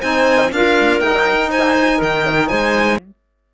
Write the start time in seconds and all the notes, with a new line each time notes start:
0.00 C4 D#4 C5 G#5
0.51 D4 F4 A#4 F5
1.00 D#4 G5
1.50 C5 G#5
1.97 D#3 A#4 G5
2.48 G#3 C5 G#5